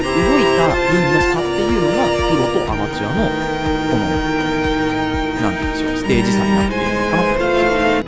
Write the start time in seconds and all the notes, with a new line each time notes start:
0.00 E4 G4 C5 A#5
0.69 F4 A5
1.35 A#3 D5 A#5
2.69 D#3 D#4 A#4 G5
5.39 D#4
6.03 G3 A#5
6.68 G#3 C5 G#5
7.37 A3 F4 F5
7.71 D#4